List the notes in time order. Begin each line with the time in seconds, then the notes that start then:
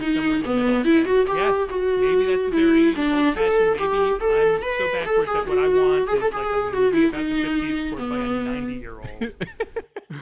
0.00 D#4
0.45 B3
0.84 E4
1.05 F#4
1.26 G4
1.69 F#4
2.52 E4
2.95 D4
3.35 A4
3.78 G4
4.20 A4
4.62 B4
5.05 A4
5.26 G#4
5.46 F#4
6.07 G#4
6.21 A4
6.31 G#4
6.73 F#4
6.93 E4
7.12 D#4
7.97 B3